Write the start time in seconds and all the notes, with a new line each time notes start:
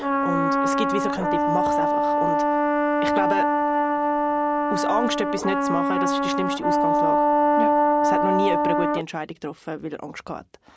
0.00 C#4
1.21 D4
5.43 C#4
6.61 D4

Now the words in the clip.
Und es gibt wie so keinen Tipp, mach es einfach. Und ich glaube, aus Angst etwas nicht zu machen, das ist die schlimmste Ausgangslage. Ja. Es hat noch nie jemand eine gute Entscheidung getroffen, weil er Angst hat.